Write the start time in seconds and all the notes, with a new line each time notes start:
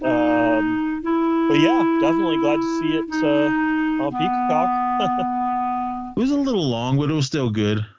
0.00 D#4
1.02 E4
3.07 D#4
4.10 B3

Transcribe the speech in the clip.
Um, but yeah, definitely glad to see it uh, on Peacock. it was a little long, but it was still good.